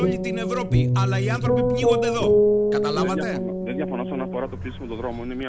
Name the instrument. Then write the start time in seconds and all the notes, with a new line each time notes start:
tuba
0.00 F#3
0.70 B2
1.44 B3
1.82 A#3
2.22 G#3
2.95 F#3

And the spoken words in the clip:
όλη την Ευρώπη. Αλλά οι άνθρωποι πνίγονται εδώ. Δεν Καταλάβατε; διαφωνώ, δεν διαφωνώ όσον αφορά το κλείσιμο του δρόμου. Είναι μια